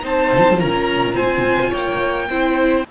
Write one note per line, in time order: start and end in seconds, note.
0.00 0.59 C4
0.00 0.57 D#4
0.00 0.59 C5
0.00 0.59 A5
0.57 1.14 C#4
0.57 2.27 F4
0.57 1.15 A#4
0.57 1.16 A#5
1.14 1.70 C4
1.14 1.69 C5
1.14 1.73 G#5
1.69 2.29 A#3
1.69 2.26 C#5
1.69 2.85 G5
2.29 2.85 C4
2.29 2.85 E4
2.29 2.85 C5